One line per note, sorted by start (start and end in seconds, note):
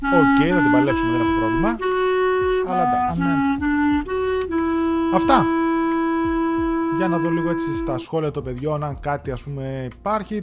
0.02 0.46 C#4
0.47 0.85 D4
0.85 1.75 E4
1.79 2.67 F#4
2.67 3.11 B3
3.17 3.58 C#4
3.58 4.03 D4
4.05 4.48 F#4
4.48 8.05 E4